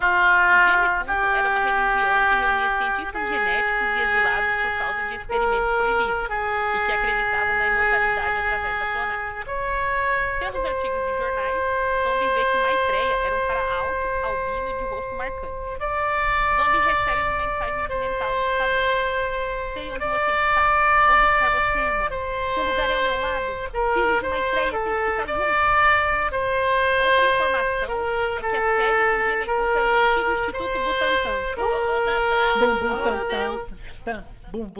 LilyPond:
\new Staff \with { instrumentName = "oboe" } { \time 4/4 \tempo 4 = 57 f'4 g'2 gis'4~ | gis'4 ais'4 gis'2~ | gis'4 cis''4 c''2~ | c''2. d''4~ |
d''4 c''2 d''4~ | d''4 c''4. ais'8 c''8 a'8 | d''4 c''4. ais'8 a'4 | ais'4 c''4 ais'2 | }